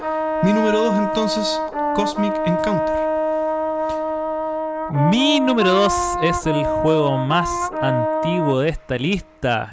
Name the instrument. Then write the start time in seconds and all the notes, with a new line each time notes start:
trombone
0.00 D#4
1.72 D4
2.15 D#4
4.94 D4
5.15 D#4
5.59 F4
6.43 D#4
7.29 F4
7.72 D#4